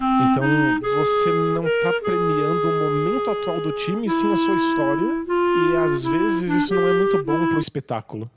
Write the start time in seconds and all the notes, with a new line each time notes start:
0.00 C4
0.39 D#4
0.81 G#4
1.62 A#4
2.01 G#4
4.05 E4
5.26 F4
6.01 E4
6.46 D4
6.68 G4
7.24 E4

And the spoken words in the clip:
Então, você não está premiando o momento atual do time, sim a sua história. E às vezes isso não é muito bom para o espetáculo.